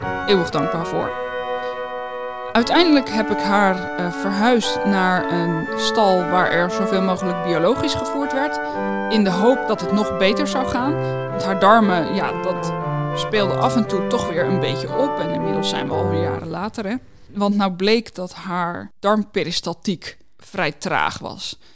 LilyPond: <<
  \new Staff \with { instrumentName = "clarinet" } { \time 4/4 \tempo 4 = 117 fis''4 e''8 dis''2~ dis''8~ | dis''4 e''4 fis''2~ | fis''4 g''4 a''2 | fis''4 e''4 d''4 e''4 |
fis''4 g''4 fis''4 e''4 | d''4 c''4 e''4 c''4~ | c''4 d''4 e''4 d''4 | c''4 d''4 b'4 g'4 | }
  \new Staff \with { instrumentName = "saxophone" } { \time 4/4 ais'8 b'8 cis''8 ais'8 b'2~ | b'4 a'2.~ | a'4 b'4 a'4 cis''4 | d''4 cis''4 b'4 a'4~ |
a'4 b'4 a'4 g'8 c''8~ | c''8 b'8 g'4 b'4 a'4~ | a'4. b'8 c''4 b'4 | g'4 a'4 g'4 d'4 | }
  \new Staff \with { instrumentName = "trombone" } { \time 4/4 cis'4 fis'2.~ | fis'4 e'4 d'2 | cis'4 d'4 e'4 a'4~ | a'4. g'8 fis'4 e'4 |
d'2 c'8 d'8 e'16 f'16 g'8~ | g'8 f'8 e'2. | f'2 g'4. f'8 | e'4 d'2 b4 | }
  \new Staff \with { instrumentName = "double bass" } { \time 4/4 fis8 gis8 ais8 fis8 b2~ | b4 cis'4 d'2 | cis'4 b4 cis'4 a4 | d'4 a4 b4 cis'4 |
d'4 g4 a8 b8 c'4 | g4 c4 gis4 a8 g8 | f8 e8 d4 c4 g4 | c4 fis4 g4 g,4 | }
>>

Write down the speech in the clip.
eeuwig dankbaar voor. Uiteindelijk heb ik haar uh, verhuisd naar een stal waar er zoveel mogelijk biologisch gevoerd werd. In de hoop dat het nog beter zou gaan. Want haar darmen, ja, dat speelde af en toe toch weer een beetje op. En inmiddels zijn we alweer jaren later. Hè? Want nou bleek dat haar darmperistaltiek vrij traag was.